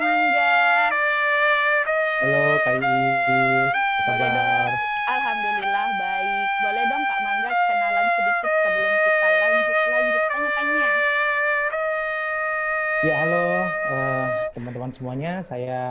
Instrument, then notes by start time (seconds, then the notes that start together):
trumpet
0.00 F5
0.90 D5
1.85 D#5
2.81 F5
3.74 G5
4.67 G#5
5.61 G5
7.49 F5
8.43 D#5
10.29 D5
11.71 D#5